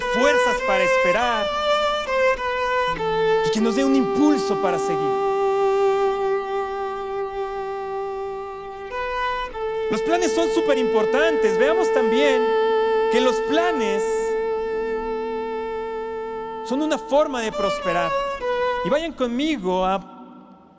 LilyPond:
\new Staff \with { instrumentName = "violin" } { \time 4/4 \tempo 4 = 101 b'4 c''4 d''4. c''8 | b'4 a'4 g'2~ | g'1~ | g'2. b'4 |
a'1~ | a'1~ | a'1~ | a'4. d''8 cis''4 b'4 | }